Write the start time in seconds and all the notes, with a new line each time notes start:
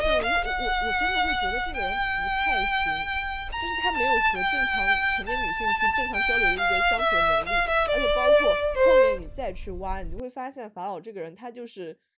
0.00 D#5
0.22 F5
0.44 F#5
1.73 G5
3.52 A#5
3.95 A5
4.35 G5
5.26 A5
6.13 G5
6.57 F5
6.98 E5
7.46 F5
7.67 E5
7.88 D5
8.74 C5